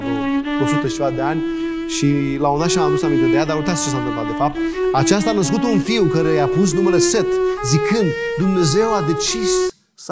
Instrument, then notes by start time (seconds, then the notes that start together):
viola
0.00 C#4
0.44 D4
0.85 E4
2.59 F#4
3.01 E4
3.46 D4
4.54 E4
4.73 F#4
4.97 E4
5.18 D#4
5.41 C#4
5.85 F#4
6.71 F4
7.13 F#4
7.56 G#4
8.00 A#4
8.41 G#4
9.27 F#4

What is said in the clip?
vreo 100 și ceva de ani și la un dat și-a adus aminte de ea, dar uitați ce s-a întâmplat de fapt. Aceasta a născut un fiu care i-a pus numele Set, zicând, Dumnezeu a decis să